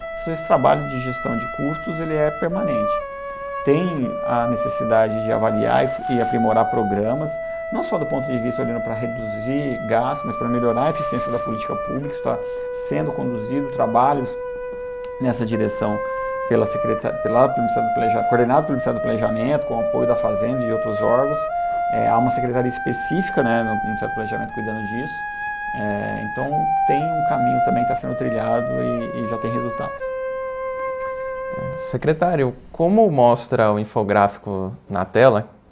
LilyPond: \new Staff \with { instrumentName = "flute" } { \time 4/4 \tempo 4 = 60 e''2~ e''8 d''8 cis''4 | d''4 e''4 fis''4 e''4~ | e''2 d''2 | b'2.~ b'8 c''8~ |
c''8 d''8 dis''8 f''4 dis''4 d''8~ | d''8 dis''4 f''4 g''4.~ | g''8 gis''2 g''8 f''4 | dis''4 cis''4 c''2 | }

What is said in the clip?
Esse trabalho de gestão de custos ele é permanente. Tem a necessidade de avaliar e aprimorar programas, não só do ponto de vista olhando para reduzir gastos, mas para melhorar a eficiência da política pública. Está sendo conduzido trabalhos nessa direção pela secretar, pela coordenado pelo Ministério do Planejamento, com o apoio da Fazenda e de outros órgãos. É, há uma secretaria específica né, no Ministério do Planejamento cuidando disso. É, então tem um caminho também que está sendo trilhado e, e, já tem resultados. É, secretário, como mostra o infográfico na tela,